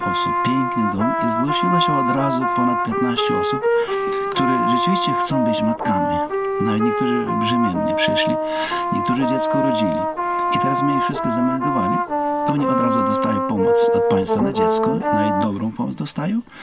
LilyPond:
\new Staff \with { instrumentName = "trombone" } { \time 4/4 \tempo 4 = 124 f'2 e'4 f'4~ | f'8 e'8 f'4 g'8 gis'4 ais'8 | g'4 f'2 dis'4 | d'4 g'4 gis'4 f'4 |
dis'2 f'4 dis'4~ | dis'4 f'2 e'4 | f'4 d'4 c'2 | ais4. a16 g16 a4 d'4 | }